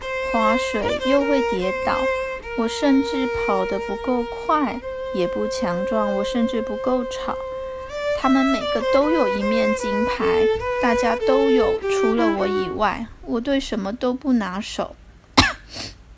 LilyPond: \new Staff \with { instrumentName = "violin" } { \time 4/4 \tempo 4 = 150 c''2 ais'16 d''16 c''8 ais'4 | c''2 ais'2~ | ais'1 | c''1~ |
c''2.~ c''8. d''16~ | d''8 e''4 d''8 c''8 b'4 c''8~ | c''8 b'4 a'4 b'4. | a'4. g'4 e'8 fis'4 | }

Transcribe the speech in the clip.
划水又会跌倒。我甚至跑得不够快，也不强壮。我甚至不够吵。他们每个都有一面金牌，大家都有，除了我以外。我对什么都不拿手。”